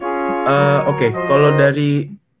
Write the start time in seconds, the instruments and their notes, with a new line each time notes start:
0.00 bassoon C#4, horn F4, saxophone G#4, trumpet C#5
0.53 bassoon F#3, horn F#4, saxophone A#4
1.12 bassoon F3, saxophone C5, trumpet D#5
1.42 bassoon D#3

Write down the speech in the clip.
eh, oke kalau dari